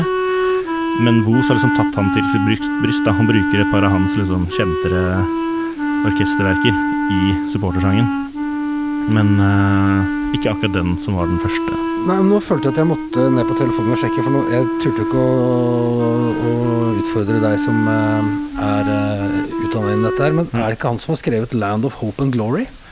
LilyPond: \new Staff \with { instrumentName = "clarinet" } { \time 4/4 \tempo 4 = 94 fis'4 e'4 d'4 cis'4 | d'2. fis'4 | e'4 d'2. | cis'4 d'2.~ |
d'4. e'2 dis'8~ | dis'8 e'2.~ e'8~ | e'4 dis'4 e'4 d'4~ | d'4 cis'4 d'8 e'8 fis'4 | }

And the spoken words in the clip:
jeg. Men Woos har liksom tatt han til sitt bryst. bryst da. Han bruker et par av hans liksom kjentere orkesterverker i supportersangen. Men eh, ikke akkurat den som var den første. Nei, men Nå følte jeg at jeg måtte ned på telefonen og sjekke, for nå, jeg turte ikke å, å utfordre deg som uh, er uh, utdanna innen dette her. Men Mm. er det ikke han som har skrevet 'Land of Hope and Glory'?